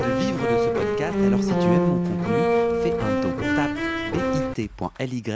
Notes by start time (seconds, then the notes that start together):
0.00 C4
0.38 A#3
0.78 G#3
1.12 G3
1.49 F3
2.25 A#3
3.01 C4
3.42 D4
3.75 E4
4.15 C4